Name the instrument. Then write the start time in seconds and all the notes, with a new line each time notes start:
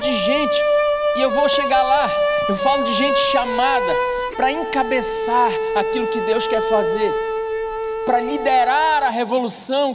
violin
0.00 D5
1.29 C#5
1.72 D5
2.57 C#5
3.44 B4
4.34 A4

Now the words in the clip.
de gente, e eu vou chegar lá, eu falo de gente chamada para encabeçar aquilo que Deus quer fazer, para liderar a revolução